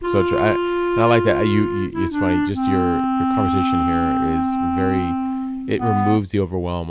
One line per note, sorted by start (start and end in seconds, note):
0.01 1.90 F4
1.91 2.10 E4
2.10 2.51 D4
2.51 5.76 C4
5.76 6.18 B3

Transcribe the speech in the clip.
So true. I, and I like that. You, you, it's funny. Just your, your conversation here is very, it removes the overwhelm.